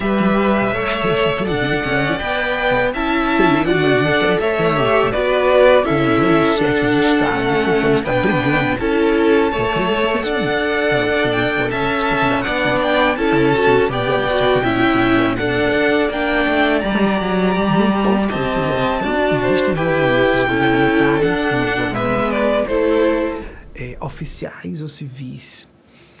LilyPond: <<
  \new Staff \with { instrumentName = "violin" } { \time 4/4 \tempo 4 = 82 e''2 fis''4 g''4 | a''4 fis''4 e''4 d''4 | e''4 fis''2 g''4 | a''2 fis''4. g''8 |
a''4 fis''8 g''8 a''4 g''4~ | g''4 fis''4 g''4 ais''4~ | ais''4 a''2 g''4~ | g''4 fis''4 e''8 d''8 c''4 | }
  \new Staff \with { instrumentName = "violin" } { \time 4/4 b'4 cis''4 d''2 | e''4 d''4 cis''4 b'4 | a'2. b'4 | a'4 cis''4 d''2 |
e''4 d''4 a'4 d''4 | e''4 d''2.~ | d''4 dis''4 d''8 c''8 b'4 | a'2 b'4 a'4 | }
  \new Staff \with { instrumentName = "viola" } { \time 4/4 g'4 a'2 b'4 | e'4 fis'8 a'4 g'8 fis'4 | e'4 d'4 cis'4 d'4 | e'4 a'2.~ |
a'4 d'4 e'8 fis'8 g'8 fis'8 | e'4 a'4 d'4 g'4~ | g'2 fis'4 g'4 | e'4 d'4 b4 e'4 | }
  \new Staff \with { instrumentName = "cello" } { \time 4/4 g4 a4 d'8 cis'8 b4 | cis'4 d'4 a4 b4 | cis'4 d'4 a4 b4 | cis'4 a4 d'2 |
cis'4 b4 cis'4 b4 | cis'4 d'4 ais8 a8 g8 fis8 | g4 c'4 d'4 e'4 | cis'4 d'4 gis4 a4 | }
>>